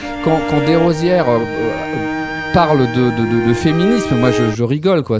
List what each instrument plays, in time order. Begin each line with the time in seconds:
0.00 cello A#3, viola D4, violin A#4 F5
0.90 cello D#3, viola D#4, violin G5
3.19 viola F4
3.64 cello D#4, viola G4, violin D#5
4.09 viola G#4